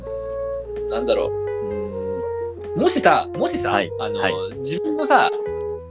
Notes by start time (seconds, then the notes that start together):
0.00 C#5
0.64 G#4
1.91 A#4
2.57 G#4
2.87 F#4
3.20 F4
3.87 A#4
4.52 G#4